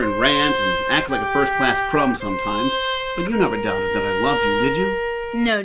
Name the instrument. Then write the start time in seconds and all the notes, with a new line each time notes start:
oboe
0.00 C5
1.09 G4
2.20 C5
3.31 A#4